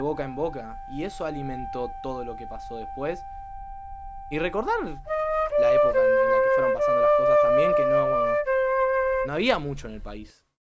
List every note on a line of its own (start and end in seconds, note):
0.00 5.06 G5
5.06 5.48 D#5
5.50 5.93 D5
5.93 6.77 C5
6.77 8.45 D5
8.45 9.30 C5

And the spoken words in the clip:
boca en boca y eso alimentó todo lo que pasó después. Y recordar la época en, la que fueron pasando las cosas también, que no, no había mucho en el país.